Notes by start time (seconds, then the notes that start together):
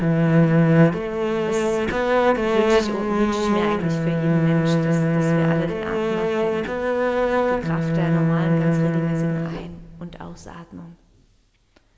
0.00 E3
0.93 A3
1.91 B3
2.35 A3
2.83 G#3
3.82 E3
5.68 A3
6.67 B3
7.62 E3